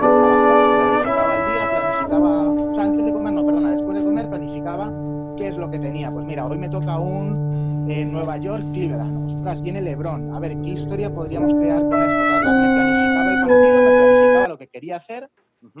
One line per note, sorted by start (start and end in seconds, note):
0.00 1.05 B3
0.00 1.03 D4
0.00 1.02 G#4
0.00 1.04 D5
1.02 2.08 C#4
1.02 2.08 E4
1.02 13.44 A4
1.02 2.08 E5
2.08 14.45 D4
2.08 4.14 D4
2.08 11.90 F#5
4.14 11.38 D3
11.38 12.42 D4
11.91 12.42 E5
12.42 13.44 C4
12.42 13.46 F#5
13.44 14.45 B3
13.44 14.45 B4
13.44 14.45 G#5